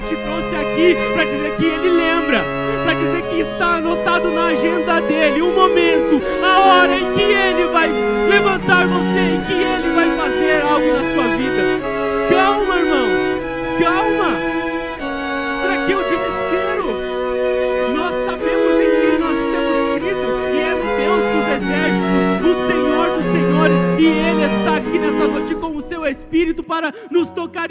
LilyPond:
<<
  \new Staff \with { instrumentName = "violin" } { \time 4/4 \tempo 4 = 75 dis''2 e''2 | dis''2~ dis''16 cis''8 b'4 cis''16~ | cis''8. dis''4 f''4 fis''4~ fis''16~ | fis''4.~ fis''16 gis''8 fis''8 e''4 fis''16~ |
fis''8. gis''2 fis''4~ fis''16 | e''4 dis''2 b'4 | cis''4 dis''4 f''4 fis''8 e''8 | dis''4 cis''4 dis''4 gis'4 | }
  \new Staff \with { instrumentName = "violin" } { \time 4/4 c''2 cis''2~ | cis''8. b'2 gis'4 fis'16~ | fis'4.~ fis'16 gis'4 ais'4 b'16~ | b'2~ b'8. cis''4 b'16~ |
b'2~ b'8. cis''4~ cis''16~ | cis''4 b'2 gis'4 | ais'4 b'2 ais'4 | fis'4 gis'4 ais'4 dis'4 | }
  \new Staff \with { instrumentName = "viola" } { \time 4/4 gis'1~ | gis'2~ gis'8. dis'8 e'8 dis'16~ | dis'16 cis'8 b2 cis'4 dis'16~ | dis'16 e'8 fis'8 dis'8 e'8 fis'8 gis'4 fis'16~ |
fis'8. e'2 cis'4~ cis'16 | fis'2. e'4~ | e'4 fis'4 gis'4 cis'4 | b2 ais4 b4 | }
  \new Staff \with { instrumentName = "cello" } { \time 4/4 gis2 cis'4 cis4 | gis2.~ gis8. ais16~ | ais8. b4 gis4 fis4 b16~ | b16 cis'8 dis'8 b8 e'8 dis'8 cis'4 dis'16~ |
dis'8. e'2 ais4~ ais16~ | ais4 b2 e'8 dis'8 | cis'4 b4 gis4 fis4 | b4 f4 g4 gis4 | }
>>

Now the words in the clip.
te trouxe aqui para dizer que Ele lembra, para dizer que está anotado na agenda dele o momento, a hora em que Ele vai levantar você e que Ele vai fazer algo na sua vida. Calma, irmão, calma. Para que o desespero? Nós sabemos em quem nós temos crido, e é no Deus dos exércitos, o Senhor dos senhores, e Ele está aqui nessa noite com o seu Espírito para nos tocar